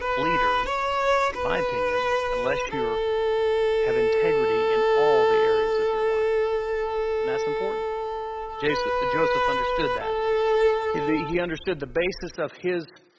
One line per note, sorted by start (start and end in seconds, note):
0.00 0.66 B4
0.66 1.32 C#5
1.34 2.67 B4
2.70 8.68 A4
8.68 9.99 B4
9.99 11.32 A4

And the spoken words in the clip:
leader, in my opinion, unless you have integrity in all the areas of your life. And that's important. Joseph understood that. He understood the basis of his